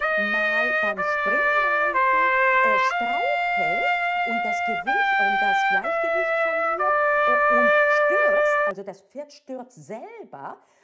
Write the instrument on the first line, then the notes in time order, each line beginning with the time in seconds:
trumpet
0.00 D#5
0.97 D5
1.94 C5
2.89 F5
4.86 G5
5.83 E5
6.78 D5